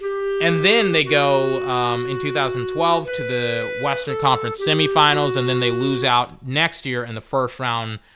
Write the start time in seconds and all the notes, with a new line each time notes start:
0.00 G4
1.04 F#4
3.04 B4
4.06 A4
4.58 G4
5.07 F#4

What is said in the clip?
and then they go um, in 2012 to the Western Conference semifinals, and then they lose out next year in the first round